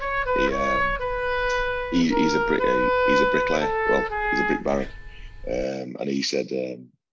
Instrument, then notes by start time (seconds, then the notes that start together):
oboe
0.00 C#5
0.26 B4
0.50 C#5
0.99 B4
2.10 A#4
2.59 B4
3.60 A4
4.10 G#4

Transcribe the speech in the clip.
he, um, he he's a brick he's a bricklayer. Well, he's a brick baron, um, and he said, um,